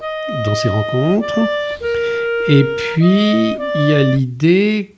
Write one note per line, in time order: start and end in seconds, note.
0.00 1.19 D#5
1.19 1.78 D5
1.80 2.99 A#4
2.99 3.58 D#5
3.58 4.17 D5